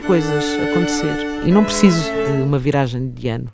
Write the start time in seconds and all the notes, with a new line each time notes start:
0.00 D4 A4 F#5
1.49 G#3 B4 E5
1.96 A3 C#4 A4